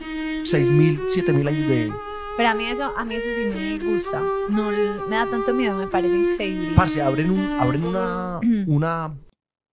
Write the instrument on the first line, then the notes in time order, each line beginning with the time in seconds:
viola
0.00 D#4
0.48 F4
0.96 F#4
1.19 F4
1.46 D#4
1.88 G#4
3.09 A#4
3.54 D#4
3.81 F4
4.03 G4
4.52 G#4
4.97 G4
5.91 F4
6.39 D#4
7.34 D4
7.82 A#3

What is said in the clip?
6.000, 7.000 años de... Pero a mí eso, a mí eso sí me gusta. No me da tanto miedo, me parece increíble. Parce, abren, un, abren una, una,